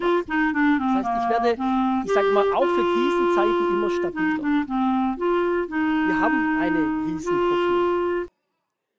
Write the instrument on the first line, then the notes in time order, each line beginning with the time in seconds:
clarinet
0.00 F4
0.28 D#4
0.53 D4
0.78 C4
1.02 A#3
1.57 C4
2.05 G4
2.58 F4
4.12 D#4
4.39 D4
4.66 C4
5.17 F4
5.68 D#4
7.23 F4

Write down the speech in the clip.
wachsen. Das heißt, ich werde, ich sage mal, auch für Krisenzeiten immer stabiler. Wir haben eine Riesenhoffnung.